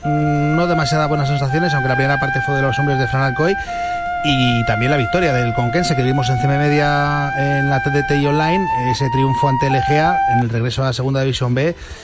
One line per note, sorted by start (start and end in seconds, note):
0.02 1.47 F5
1.47 3.66 G5
3.66 6.02 F5
6.02 6.75 F#5
6.75 8.21 G5
8.22 8.95 A5
8.98 9.69 A#5
9.69 10.42 G5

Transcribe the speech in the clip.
Mm, no demasiadas buenas sensaciones, aunque la primera parte fue de los hombres de Fran Alcoy. Y también la victoria del Conquense que vimos en CM Media en la TDT y online, ese triunfo ante el Egea en el regreso a la segunda división B